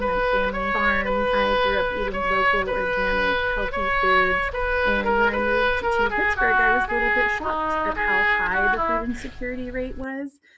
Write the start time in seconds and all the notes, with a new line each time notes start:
0.00 B4
0.52 C#5
1.04 B4
2.12 C#5
2.66 B4
3.71 C#5
4.53 B4
5.04 A#4
5.32 B4
5.82 A#4
6.09 G#4
6.36 F#4
6.87 G#4
7.41 D#4
7.95 G#4
8.52 F#4
8.76 E4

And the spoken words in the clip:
My family farmed. I grew up eating local, organic, healthy foods. And when I moved to Pittsburgh, I was a little bit shocked at how high the food insecurity rate was.